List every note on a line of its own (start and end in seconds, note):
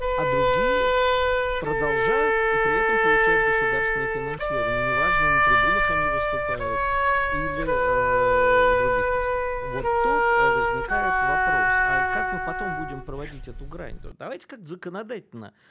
0.00 1.64 B4
1.64 4.37 A4
4.39 6.57 D5
6.59 7.66 C#5
7.66 9.83 B4
9.83 10.88 A#4
10.88 13.06 F#4